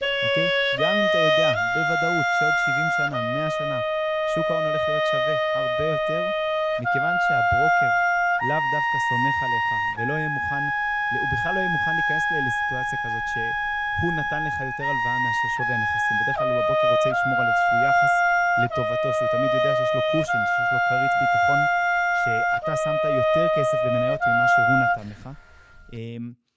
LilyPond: \new Staff \with { instrumentName = "clarinet" } { \time 4/4 \tempo 4 = 77 cis''4 dis''4 f''2 | dis''1~ | dis''8. f''2 ais''4~ ais''16~ | ais''8. gis''2.~ gis''16~ |
gis''2. ais''4 | gis''4 dis''4 f''2 | dis''2 f''2~ | f''4 dis''2 f''4 | }